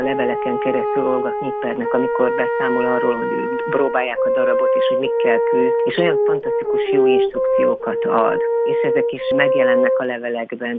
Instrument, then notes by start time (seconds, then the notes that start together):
horn
0.00 G#4
1.82 A#4
4.14 C5
5.02 A#4
5.94 G#4
6.43 A#4
6.64 G#4
6.85 G4
7.33 C5
7.79 A#4
9.17 C5